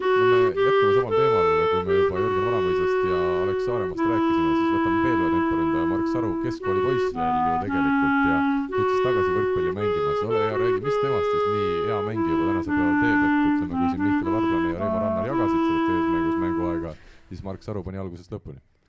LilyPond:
\new Staff \with { instrumentName = "clarinet" } { \time 4/4 \tempo 4 = 114 fis'4 g'4 a'4. g'8 | fis'2.~ fis'8 e'8~ | e'1~ | e'8 fis'4 b4 cis'4.~ |
cis'8 fis'2 gis'4 a'8 | fis'8 gis'2~ gis'8 e'4 | d'2 c'8 d'8 e'4 | a4 e'2. | }